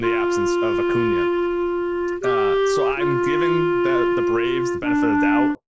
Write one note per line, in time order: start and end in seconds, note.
0.01 2.21 F4
2.21 2.95 G4
2.96 4.81 F4
4.81 5.55 D4